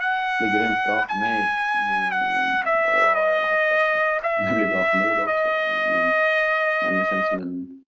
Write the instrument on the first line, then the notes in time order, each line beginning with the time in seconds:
trumpet
0.00 F#5
1.08 G#5
2.11 F#5
2.65 E5
3.14 D#5
4.22 E5
5.26 D#5